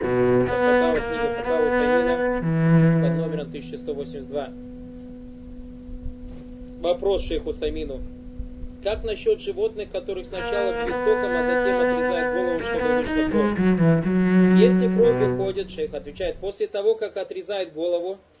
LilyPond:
\new Staff \with { instrumentName = "cello" } { \time 4/4 \tempo 4 = 124 b,4 b4 ais4 b4~ | b4 e2 b4~ | b1~ | b1~ |
b1~ | b4. ais4 b4.~ | b2 ais8 b8 dis'8 gis8 | fis8 e8 fis2 b,4 | }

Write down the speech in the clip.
Это Фатава, книга Фатава Таймина под номером 1182. Вопрос шейху Таймину. Как насчет животных, которых сначала бьют током, а затем отрезают голову, чтобы вышла кровь? Если кровь выходит, шейх отвечает, после того, как отрезают голову,